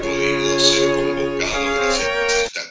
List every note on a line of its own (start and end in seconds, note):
0.00 1.52 C#3
0.00 1.51 F4
0.00 1.47 G#4
0.00 1.50 C#5
1.47 1.98 G#4
1.47 2.47 C#5
1.47 1.97 F5
1.54 1.77 C#4
1.77 2.02 C4
1.97 2.49 A#3
1.97 2.48 A#4
1.97 2.47 G5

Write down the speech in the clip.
podido ser convocado gracias a esta